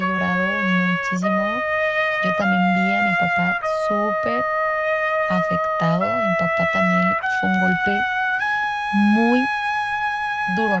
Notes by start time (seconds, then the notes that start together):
0.00 C#5
1.22 D#5
2.41 F5
3.62 D#5
6.00 E5
7.22 F#5
8.39 G#5